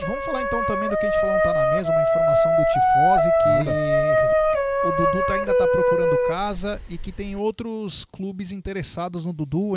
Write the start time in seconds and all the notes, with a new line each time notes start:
0.00 C#5
0.89 D#5
1.83 E5
2.73 F#5
3.17 E5
3.65 D#5
4.55 C#5
5.46 B4